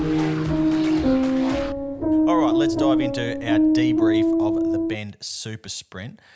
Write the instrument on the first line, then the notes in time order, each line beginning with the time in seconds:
tuba
0.00 D#3
0.49 D#4
1.03 C4
1.50 C#4
2.02 D#4
2.49 E4
2.76 D#4
2.98 C#4
3.47 D#4
3.96 E4